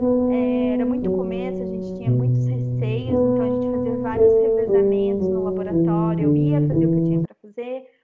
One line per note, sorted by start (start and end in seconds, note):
0.00 1.02 B3
1.02 2.05 F#3
2.05 3.08 B2
3.10 4.13 B3
4.15 4.67 A3
4.67 5.19 G3
5.19 5.70 F#3
5.70 6.18 E3
6.18 6.70 D3
6.72 7.24 E3